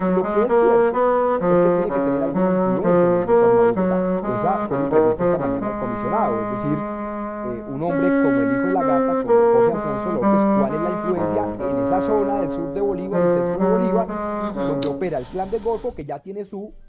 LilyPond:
\new Staff \with { instrumentName = "bassoon" } { \time 4/4 \tempo 4 = 128 fis8 gis8 ais4 b4 f4 | cis4 fis4 f4 ais4 | fis4 gis4 cis8 dis8 f8 cis8 | gis1~ |
gis8. cis'2 c'4 ais16~ | ais8. gis4 g4 gis4 gis,16~ | gis,8. cis2.~ cis16 | f4 fis4 gis4 cis4 | }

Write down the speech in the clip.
Lo que es cierto es que tiene que tener alguna influencia en el grupo armado ilegal. Esa fue mi pregunta esta mañana al comisionado, es decir, eh, un hombre como el hijo de la gata, como Jorge Alfonso López, cuál es la influencia en esa zona del sur de Bolívar y centro de Bolívar, donde opera el clan del Golfo, que ya tiene su